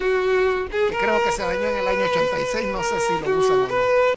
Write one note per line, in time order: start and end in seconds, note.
0.00 0.67 F#4
0.71 0.91 G#4
0.91 1.38 A#4
1.38 2.75 B4
2.75 3.22 A#4
3.25 3.69 F#4
3.69 4.15 B4